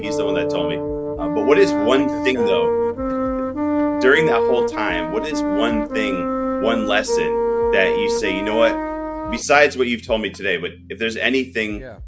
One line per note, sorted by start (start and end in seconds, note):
0.00 1.17 D3
1.17 2.34 D4
2.35 2.94 A#3
2.95 3.53 C4
3.53 4.12 D4
4.12 4.71 A#3
4.71 5.29 D#4
5.29 5.88 D4
5.88 7.06 C4
7.06 8.21 A#3
8.21 9.39 D#4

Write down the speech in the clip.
He's the one that told me. Uh, but what is one like thing guy. though? during that whole time, what is one thing, one lesson that you say, you know what? Besides what you've told me today, but if there's anything yeah.